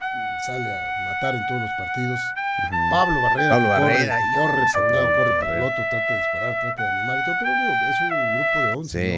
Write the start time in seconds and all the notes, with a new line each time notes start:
0.00 F#5
2.36 G5
2.72 A5
3.36 G5
4.09 A5
4.74 D5
5.41 E5
6.77 F#5
7.44 G5
8.10 E5